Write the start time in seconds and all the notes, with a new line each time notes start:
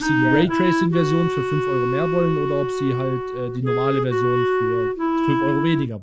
0.00 D#4
0.46 E4
0.89 F#4
3.62 G#4
4.07 F#4
4.95 E4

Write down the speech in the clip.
sie die yeah. Raytracing-Version für 5 Euro mehr wollen oder ob sie halt äh, die normale Version für 5 Euro weniger